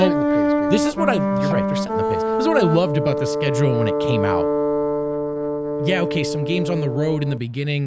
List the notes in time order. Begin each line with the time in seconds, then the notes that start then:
0.00 D4
0.96 G3
1.87 A3
2.80 D3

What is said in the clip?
setting the pace, baby. This is what I. You're right. They're setting the pace. This is what I loved about the schedule when it came out. Yeah, okay. Some games on the road in the beginning.